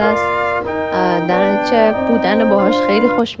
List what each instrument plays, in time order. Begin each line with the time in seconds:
0.00 tuba A#3, trombone F4, horn D5, trumpet F5
0.62 tuba D#4, trombone D#4, horn A#4, trumpet G5
1.28 tuba B3, trombone D4, horn D5
1.92 tuba C4, trombone D#4
2.28 horn C5
2.58 tuba D4, trombone F4, trumpet F5
2.92 horn B4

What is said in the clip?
است. در بودن باهاش خیلی خوش